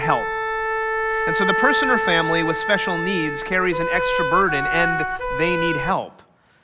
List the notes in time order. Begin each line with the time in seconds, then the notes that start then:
0.00 A4
3.71 B4
4.45 F#4
5.19 B4